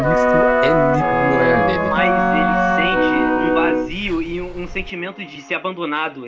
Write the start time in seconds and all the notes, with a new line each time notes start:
0.00 B3 F#4 D#5
0.47 E5
0.97 E3 G#4 C#5
1.48 A#3
1.73 G#3
1.93 F#3 A#3 F#4
2.90 B2 D#4 B4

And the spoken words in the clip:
Isso é nítido no olhar dele. Mas ele sente um vazio e um, um sentimento de ser abandonado.